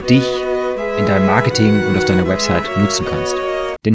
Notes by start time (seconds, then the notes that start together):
0.00 B3 F#4 B4 D#5
0.75 G#3 G#4 E5
1.50 D#3 F#4 F#5
2.24 G#3 G#4 E5
2.64 A#3 F#4 C#5
3.02 B3 D#5
3.39 A#3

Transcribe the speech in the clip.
dich in deinem Marketing und auf deiner Website nutzen kannst. Denn